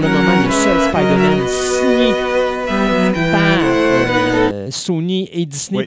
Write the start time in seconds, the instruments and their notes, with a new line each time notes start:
0.00 cello F#3, viola C#4, violin A#4 F#5
0.45 cello G#3, violin B4 E5
0.72 cello A#3
0.92 cello F#3, viola F#4, violin A#4 D#5
1.18 violin E5
1.29 violin D#5
1.37 cello B3, violin B4
2.66 cello G3, viola B3, violin E5
2.90 cello F#3
3.14 cello E3, viola E4, violin G5
3.58 cello A3, violin C5 F#5
4.06 cello B3, viola D#4, violin B4
4.32 violin A4